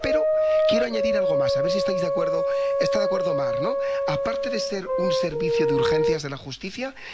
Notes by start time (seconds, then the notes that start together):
0.00 D#5
0.90 C#5
4.85 C5
5.31 A#4